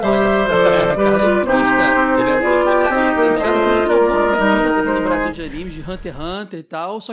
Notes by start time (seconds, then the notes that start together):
0.00 G3 G4 C5 E5
0.47 F3 A4 D5
0.95 G3 G4 B4
1.21 F4
1.45 C3 D#4 G4 C5
1.94 C4
2.18 G#4
2.41 B3 F4 D5
2.65 G4
2.88 C4 D#4 D#5
3.16 A#3
3.39 A3 F4 C5
3.87 A#3 A#4 D5
4.12 G#3
4.33 G3 D#4 D#5
4.61 D#3
4.84 G#3 C5
5.09 G#4